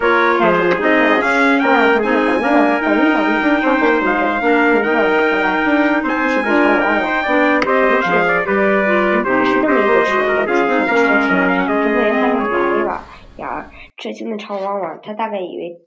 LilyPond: <<
  \new Staff \with { instrumentName = "trumpet" } { \time 4/4 \tempo 4 = 149 cis''4 c''4 dis''4 f''4 | g''4 gis''2 g''4~ | g''2 f''2 | g''2. gis''4~ |
gis''4 g''2 dis''4 | f''4 d''2 c''4 | dis''2 f''2 | dis''8 f''16 fis''16 dis''4.~ dis''16 cis''4~ cis''16 | }
  \new Staff \with { instrumentName = "trumpet" } { \time 4/4 ais'4 gis'2. | ais'4 gis'4 ais'2~ | ais'4 c''2 ais'4~ | ais'2. c''4 |
ais'4. c''8 d''4 c''4~ | c''8 d''8 b'2 g'4 | c''4. ais'8 gis'4 ais'4~ | ais'4 gis'2. | }
  \new Staff \with { instrumentName = "clarinet" } { \time 4/4 f'2 dis'4 cis'4~ | cis'4 dis'4 ais4 dis'4~ | dis'2. d'4 | dis'1 |
f'4 dis'4 d'4 g'4 | gis'4 g'4 f'4 dis'4 | g'4 fis'4 f'8 dis'8 cis'4~ | cis'2 c'4 f'4 | }
  \new Staff \with { instrumentName = "bassoon" } { \time 4/4 ais4 f4 c'4 cis'4 | ais4 c'4 d'4 dis'4~ | dis'8 d'8 c'8 ais8 gis4 ais4 | dis2 d'4 c'4 |
d'4 dis'4 b4 c'4 | f4 g2 c4 | c'8 ais8 gis4 cis'8 c'8 ais8 gis8 | fis4 gis2 cis4 | }
>>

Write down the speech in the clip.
他的手臂，叫道：“少校同志，等一等，等一等，少校同志。”他回过头来，惊奇地朝我望望，什么事？嗯，是这么一回事。我急促地说起来。指挥员翻着白眼儿，眼儿吃惊地朝我望望，他大概以为。